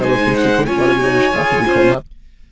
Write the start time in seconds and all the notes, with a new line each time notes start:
0.00 G#3 D#4 C5 G#5
0.36 F#5
0.65 C#4 F4 C#5 G#5
0.99 D#4 F#4
1.32 F4 G#4
1.64 C#4 F4 C5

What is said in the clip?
aber fünf Sekunden, weil er wieder eine Strafe bekommen hat.